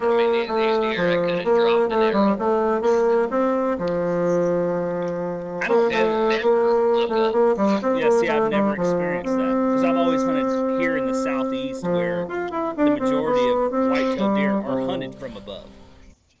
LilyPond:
\new Staff \with { instrumentName = "bassoon" } { \time 4/4 \tempo 4 = 127 ais4 a4 f4 ais4 | a8 g8 a4 ais4 c'4 | f1 | ais8 a4 ais4. a8 ais8 |
g8 c'8 ais8 a8 g8 f4 c'8~ | c'1~ | c'4 f4 f'8 e'8 d'8 c'8 | b4 c'4 g4 c4 | }